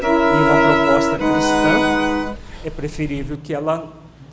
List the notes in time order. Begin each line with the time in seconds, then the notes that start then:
0.00 C#4 E4 A#4 E5
1.16 G#3 D#4 B4 F#5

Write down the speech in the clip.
e uma proposta cristã, é preferível que ela